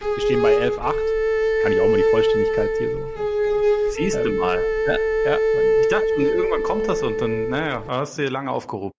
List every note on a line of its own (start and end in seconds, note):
0.01 0.80 G#4
0.82 3.15 A4
3.15 3.94 G#4
3.94 7.89 A4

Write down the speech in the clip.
die stehen bei 11,8. Kann ich auch mal die Vollständigkeit hier so. Geil. Siehst du ähm, mal. Ja, ja. Man, ich dachte schon, irgendwann kommt das und dann, naja, hast du hier lange aufgerufen.